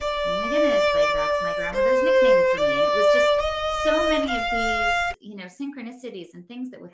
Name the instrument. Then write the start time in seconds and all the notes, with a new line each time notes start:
violin
0.00 D5
1.73 C5
2.57 D5
3.40 D#5
4.27 F5